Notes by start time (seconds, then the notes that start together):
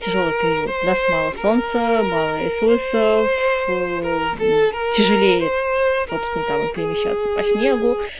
0.00 A#4
0.66 C5
1.36 A#4
2.67 C5
4.02 A#4
4.39 A4
4.72 A#4
5.39 C5
6.07 A#4
6.76 G#4